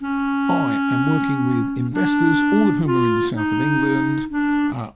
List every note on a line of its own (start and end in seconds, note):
0.00 1.90 C#4
1.91 2.84 D4
2.84 3.32 F4
3.32 4.28 D#4
4.29 4.74 D4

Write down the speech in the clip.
I am working with investors, all of whom are in the south of England. Uh,